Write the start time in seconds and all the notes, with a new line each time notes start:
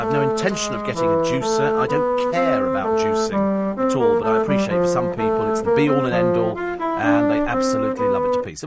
0.00 A3
0.48 G#3
0.94 E3
1.40 A3
1.87 B3
2.34 C4
2.82 A3
3.31 G3
3.76 C4
3.98 A#3
4.21 A3
4.46 G3
4.68 F3
5.16 A3
5.64 A#3
5.86 C4
6.10 F3
6.54 F4
6.78 E4
7.02 D4
7.51 C4
7.96 B3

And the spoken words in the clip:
have no intention of getting a juicer. I don't care about juicing at all, but I appreciate for some people it's the be all and end all, and they absolutely love it to pieces.